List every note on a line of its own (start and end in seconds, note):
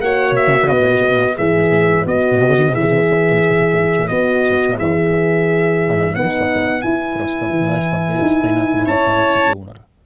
0.00 0.68 A#3
0.00 1.35 F#4
0.00 0.67 C#5
0.00 0.34 F#5
0.36 0.67 E5
0.67 1.37 B3
0.67 8.85 B4
0.67 1.36 D#5
1.35 2.05 E3
1.35 2.03 G#4
1.35 2.05 E5
2.05 2.73 B3
2.05 2.71 F#4
2.05 2.74 D#5
2.71 4.09 E3
2.71 4.07 G#4
2.71 4.08 E5
4.08 4.78 B3
4.08 4.76 F#4
4.08 4.76 D#5
4.78 6.14 E3
4.78 6.14 G#4
4.78 6.15 E5
6.14 6.83 B3
6.14 6.82 D#4
6.14 6.81 F#5
6.81 9.53 E4
6.81 7.49 E4
6.81 8.86 G#5
7.49 8.17 E3
8.21 8.86 D#4
8.85 9.53 C#4
8.85 9.53 C#5
8.85 9.53 A5